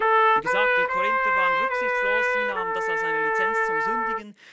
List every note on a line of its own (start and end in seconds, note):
0.00 0.42 A4
0.45 0.87 B4
0.88 1.69 C5
1.69 2.54 B4
2.55 4.22 A4